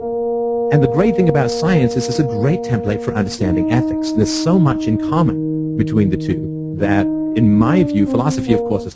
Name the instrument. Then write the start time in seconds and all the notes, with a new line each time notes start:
tuba
0.00 A#3
3.41 D#4
5.08 D#3
6.80 D#4
7.64 D4
8.06 C4
8.47 A#3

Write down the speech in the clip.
And the great thing about science is it's a great template for understanding ethics. There's so much in common between the two that, in my view, philosophy, of course, is